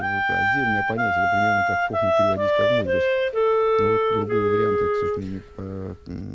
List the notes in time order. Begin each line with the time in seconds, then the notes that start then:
0.00 G5
0.96 F5
1.91 E5
2.36 D5
2.84 C5
3.33 A4
4.26 G#4